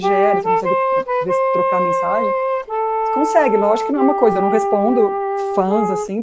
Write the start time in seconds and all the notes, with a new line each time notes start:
0.01 G4
0.42 A4
0.62 C5
1.05 B4
1.27 C5
2.67 A4
3.93 G4
5.65 G#4